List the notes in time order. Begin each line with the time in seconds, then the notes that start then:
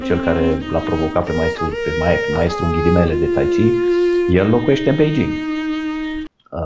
0.00 C4
0.61 D#4
1.26 A#4
1.56 G#4
1.71 A#4
2.47 G#4
3.10 F4
4.37 D#4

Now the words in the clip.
cel care l-a provocat pe maestru, pe maestru în ghidimele de Tai Chi, el locuiește în Beijing. Uh,